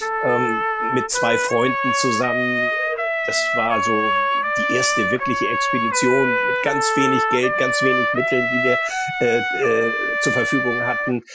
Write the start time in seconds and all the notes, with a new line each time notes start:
0.00 A4
1.13 B4
1.49 C#5
2.22 D#5
2.97 E5
3.69 C#5
4.43 D5
5.19 C#5
5.91 B4
6.65 A4
7.42 D5
8.15 E5
8.89 F#5
9.62 D5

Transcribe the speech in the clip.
ähm, mit zwei Freunden zusammen. Äh, das war so die erste wirkliche Expedition mit ganz wenig Geld, ganz wenig Mitteln, die wir äh, äh, zur Verfügung hatten.